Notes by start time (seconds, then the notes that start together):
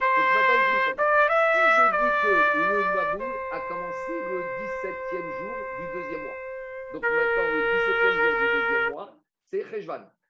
0.00 C5
0.97 D5
1.29 E5
1.91 D5
3.19 C5
7.02 A#4